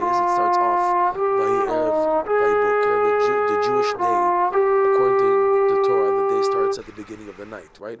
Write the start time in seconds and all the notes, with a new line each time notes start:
0.00 F4
1.14 G4
1.68 D#4
2.25 G#4
3.98 F4
4.52 G4